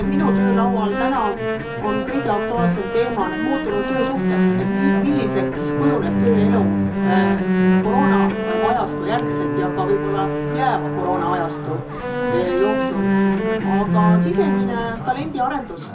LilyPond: \new Staff \with { instrumentName = "cello" } { \time 4/4 \tempo 4 = 130 g2 c'8 ais8 a8 ais8 | c'8 ais8 a8 f8 ais4 dis'4 | c'4 fis4 g4 c4 | d4 g,2 g4 |
fis4 g4 a4 d4~ | d1~ | d2 b4 c'4 | g4 a8 g8 f4 g4 | }